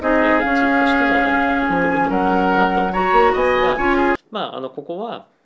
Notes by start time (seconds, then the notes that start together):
0.00 C4 D#4 G#4 D#5
0.39 C#4 F5
1.67 F3 G#5
2.09 F#3 A#4 F#5
2.92 F#4 C#5 A#5
3.12 A#3
3.32 B3 D#5 G#5
3.77 C#4 F4 C#5
3.96 G#4